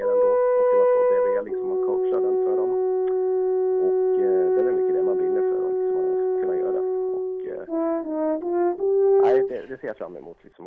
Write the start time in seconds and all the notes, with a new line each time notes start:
0.00 B4
1.47 F#4
7.67 E4
8.03 D#4
8.40 F4
8.78 G4